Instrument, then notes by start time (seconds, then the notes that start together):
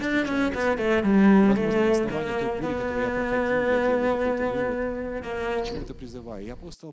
cello
0.00 D4
0.25 C#4
0.54 B3
0.77 A3
1.03 G3
1.55 A3
2.10 A#3
2.62 B3
5.22 A#3